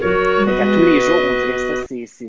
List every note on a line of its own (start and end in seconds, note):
0.00 0.45 F#3
0.00 1.86 F#4
0.00 0.45 A#4
0.00 0.46 C#5
0.45 1.84 B3
0.45 1.84 B4
0.45 1.85 D#5